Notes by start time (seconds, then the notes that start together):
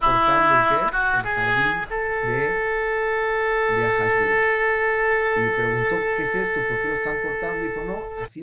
0.01 E4
0.91 F#4
1.24 G#4
1.89 A4